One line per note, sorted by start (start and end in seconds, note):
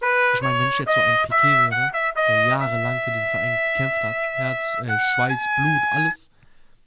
0.01 0.41 B4
0.41 0.84 C#5
0.86 1.29 D#5
1.30 1.71 E5
1.71 1.92 F#5
1.93 2.14 E5
2.15 2.58 D#5
2.59 4.86 E5
4.87 5.28 F#5
5.28 6.14 G#5